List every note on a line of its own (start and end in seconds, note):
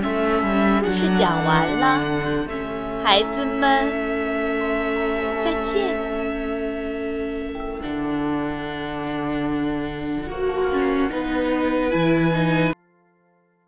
0.00 0.42 A3
0.00 0.82 C#4
0.00 10.28 A4
0.00 0.83 E5
0.42 0.83 G3
0.83 1.26 F#3
0.83 2.47 D4
0.83 2.47 F#5
1.26 1.67 E3
1.67 2.46 D3
2.46 7.80 A3
2.46 7.81 C#4
2.46 7.81 E5
7.81 10.28 D3
7.81 10.27 D4
7.81 11.90 F#5
10.27 11.10 A#3
10.27 10.68 F#4
10.27 11.11 F#4
10.72 11.09 C#4
11.09 11.93 B3
11.09 11.90 D#4
11.09 12.73 B4
11.90 12.73 E3
11.90 12.31 E4
11.90 12.73 G#5
12.33 12.73 D#4